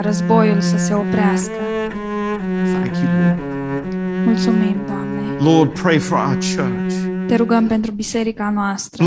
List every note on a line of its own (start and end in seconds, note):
0.00 0.95 F3
0.97 1.42 F#3
1.42 1.90 A3
1.93 2.39 G#3
2.39 2.87 F#3
2.90 3.38 F3
3.38 3.83 C#3
3.83 4.74 F#3
4.74 5.70 C#3
5.74 7.64 F#3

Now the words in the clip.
războiul să se oprească. Thank you, Lord. Mulțumim, Doamne. Lord, pray for our church. Te rugăm pentru biserica noastră.